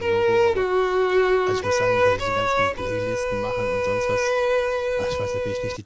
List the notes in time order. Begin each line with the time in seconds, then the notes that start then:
0.00 A#4
0.55 F#4
1.63 B4
2.19 C#5
2.76 B4